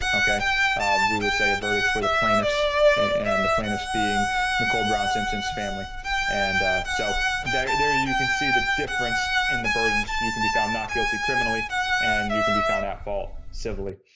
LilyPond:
\new Staff \with { instrumentName = "violin" } { \time 4/4 \tempo 4 = 149 fis''4 g''4 a''4 g''4 | fis''4 e''4 d''2 | e''4 fis''2.~ | fis''2. g''4~ |
g''4 fis''4. g''8 a''4 | g''2 fis''2 | gis''4 a''2 gis''4~ | gis''4 fis''4. e''4. | }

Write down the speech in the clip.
Okay. Um, we would say a verdict for the plaintiffs and the plaintiffs being Nicole Brown Simpson's family. And uh, so there, there you can see the difference in the burdens. You can be found not guilty criminally, and you can be found at fault civilly.